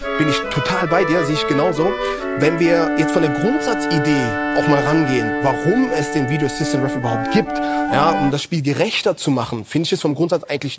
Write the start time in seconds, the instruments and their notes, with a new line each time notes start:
0.00 bassoon C#4, clarinet G#4, oboe C#5, flute E5
0.23 clarinet A4
0.43 bassoon G#3, clarinet B4, oboe B4
0.67 oboe C#5
0.85 bassoon E3, clarinet A4, oboe D5
1.12 clarinet G#4
1.28 bassoon A3, clarinet A4, oboe C#5
1.73 bassoon B3, clarinet F#4, oboe B4, flute D5
1.98 clarinet G4
2.17 bassoon C#4, clarinet F#4, oboe A4, flute E5
2.39 clarinet E4
2.61 clarinet D4, bassoon D4, flute F#5
3.50 bassoon D3
6.58 bassoon D4
6.99 clarinet A3, bassoon C#4, flute G5
7.24 clarinet E4
7.43 bassoon D4, clarinet D4, flute F#5
7.87 bassoon G3, oboe B4, flute G5